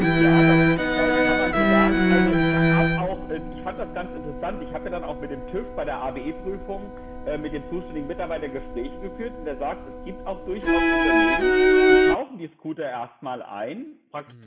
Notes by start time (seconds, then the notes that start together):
0.00 E3 E4 B4 G5
0.76 B3 D#4 F#5
1.52 G3 E4 E5
1.91 F#3 F#5
2.30 E3 G5
3.03 B3 D#4 F#5
10.65 E4 G#5
11.38 D#4 F#4 F#5